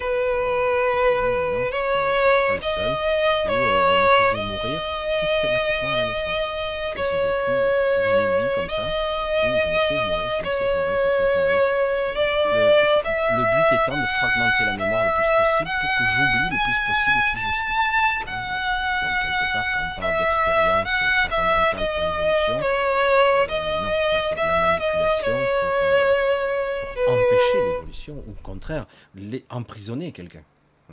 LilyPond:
\new Staff \with { instrumentName = "violin" } { \time 4/4 \tempo 4 = 69 b'2 cis''4 dis''4 | cis''4 dis''2. | cis''2 dis''2 | cis''2 d''4 e''4 |
fis''4 e''4 fis''4 gis''4 | a''4 fis''2 e''4 | fis''8 e''8 dis''4 cis''4 dis''4 | e''8 dis''8 cis''2 b'4 | }